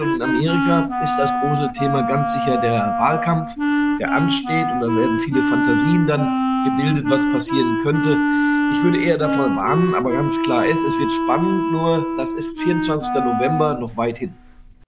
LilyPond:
\new Staff \with { instrumentName = "clarinet" } { \time 4/4 \tempo 4 = 139 e'8 dis'8 cis'4 b2 | ais1~ | ais16 d'4 cis'4 b4 e'8.~ | e'16 d'2 c'4.~ c'16~ |
c'16 d'4 e'4 d'4.~ d'16~ | d'4~ d'16 cis'4 fis'4 e'8.~ | e'1~ | e'4 dis'4 b2 | }